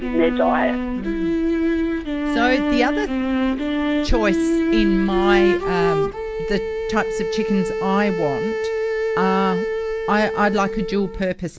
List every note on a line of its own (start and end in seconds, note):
0.00 1.02 B3
1.04 2.05 E4
2.05 3.06 D4
3.06 3.57 C4
3.58 4.09 D4
4.10 5.10 E4
5.10 5.60 F4
5.60 6.11 G4
6.12 11.21 A4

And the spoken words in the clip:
good. in their diet. So, the other choice in my um, the types of chickens I want are. I, I'd like a dual purpose